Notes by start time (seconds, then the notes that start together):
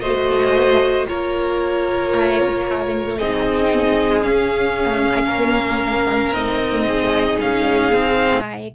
0.00 A3 F#4 C5 D#5
1.07 A#3 F4 A#4 C#5
3.17 C4 D#4 G#4 D#5
4.23 C#4 F5
5.26 A#3 A#4
6.31 C4 D#4 D#5
6.87 G#4
7.40 C#4 F5
7.91 C4